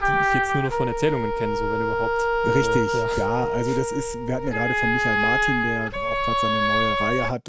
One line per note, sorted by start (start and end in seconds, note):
0.00 0.70 G4
0.70 4.51 A#4
4.51 5.90 G#4
5.92 7.32 C#5